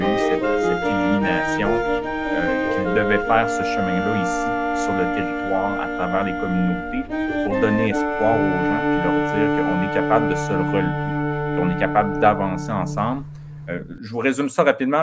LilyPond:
<<
  \new Staff \with { instrumentName = "clarinet" } { \time 4/4 \tempo 4 = 148 dis''4 f''2 g''4 | f''4 g''2 f''4~ | f''1~ | f''1~ |
f''4. g''4 a''4 fis''8~ | fis''1~ | fis''1~ | fis''1 | }
  \new Staff \with { instrumentName = "saxophone" } { \time 4/4 g'4 c''8 gis'8 ais'2~ | ais'2 c''2 | ais'1~ | ais'1~ |
ais'2~ ais'8 c''4 a'8~ | a'1~ | a'1~ | a'1 | }
  \new Staff \with { instrumentName = "viola" } { \time 4/4 dis'2 d'4 dis'4 | f'8 d'8 dis'2. | d'1~ | d'1~ |
d'4. dis'8 d'8 dis'4 d'8~ | d'1~ | d'1~ | d'1 | }
  \new Staff \with { instrumentName = "tuba" } { \time 4/4 c'8 ais8 gis8 f8 ais4 dis4 | ais4 dis'8 d'8 c'8 ais8 gis4 | ais1~ | ais1~ |
ais4. dis'8 d'8 c'4 d'8~ | d'8 d2.~ d8~ | d1~ | d1 | }
>>